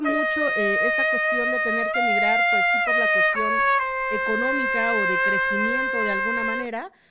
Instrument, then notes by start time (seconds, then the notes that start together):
trumpet
0.04 D#5
1.93 F5
2.86 D#5
3.34 C#5
3.79 C5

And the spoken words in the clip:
mucho eh, esta cuestión de tener que emigrar, pues sí, por la cuestión económica o de crecimiento de alguna manera